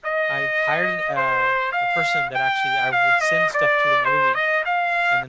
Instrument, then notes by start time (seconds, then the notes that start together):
trumpet
0.03 D#5
1.16 C5
1.72 F5
2.34 G5
2.92 F5
3.20 D#5
3.53 D5
4.05 C5
4.34 D#5
4.65 F5